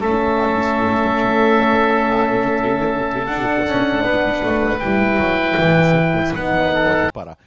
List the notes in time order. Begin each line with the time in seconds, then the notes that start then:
0.00 A3 C#4 A4 E5
3.26 D4 F#5
3.66 C#4
4.02 B3 B4
4.43 A3
4.79 G3 E4 G5
5.16 F#3
5.57 E3
6.35 B3 D#4 F#5
6.73 A4